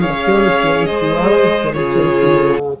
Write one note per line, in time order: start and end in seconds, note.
0.00 0.89 C#4
0.00 1.74 G#4
0.00 0.87 C#5
0.00 0.85 F5
0.85 1.74 G#3
0.85 1.74 C5
0.85 1.72 D#5
1.73 2.60 C#3
1.73 2.60 F4
1.73 2.60 G#4
1.73 2.60 C#5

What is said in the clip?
en región, de ciudad en ciudad, por eso es una,